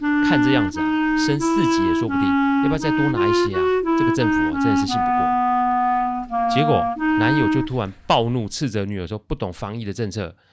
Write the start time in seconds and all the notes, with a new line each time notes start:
0.00 D4
0.73 D#4
1.38 E4
2.06 C#4
2.79 D#4
3.13 F4
3.50 F#4
3.82 E4
4.17 D#4
4.51 C#4
4.86 B3
6.29 A#3
6.96 D#4